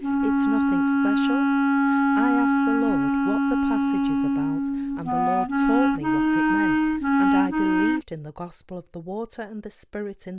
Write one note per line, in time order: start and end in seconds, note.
0.00 5.00 C#4
5.03 5.46 B3
5.46 5.96 C#4
6.00 6.99 D#4
6.99 7.48 C#4
7.48 7.98 D#4